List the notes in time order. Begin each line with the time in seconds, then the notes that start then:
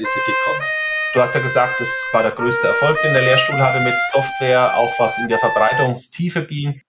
0.03 C5
0.60 D#5
1.16 C5
2.38 A#4
2.94 D#5
3.51 F5
4.10 G5
5.29 A5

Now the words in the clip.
ist er gekommen. Du hast ja gesagt, das war der größte Erfolg, den der Lehrstuhl hatte mit Software, auch was in der Verbreitungstiefe ging.